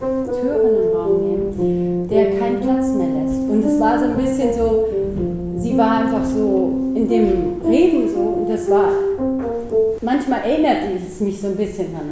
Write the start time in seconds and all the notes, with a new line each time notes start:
0.01 C4
0.27 B3
0.52 A3
1.03 G3
1.57 F3
2.11 G3
2.61 C4
3.62 D4
4.14 C4
4.40 A#3
4.66 A3
4.91 G3
5.18 F3
5.69 C4
7.09 F4
7.63 E4
8.14 F4
8.66 G4
9.18 C4
9.42 A#3
9.71 A3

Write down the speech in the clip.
Akteurinnenraum nehmen, der keinen Platz mehr lässt. Und es war so ein bisschen so, sie war einfach so in dem Reden so und das war, manchmal erinnerte es mich so ein bisschen an.